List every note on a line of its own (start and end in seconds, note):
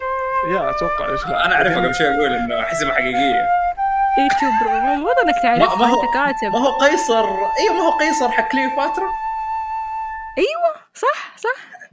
0.00 0.60 C5
0.60 1.23 D5
1.26 2.48 F5
2.48 3.11 E5
3.11 3.74 F5
3.76 4.38 G5
4.38 4.66 A5
4.66 4.97 G5
5.03 5.65 F5
5.65 6.22 A#5
6.22 10.44 A5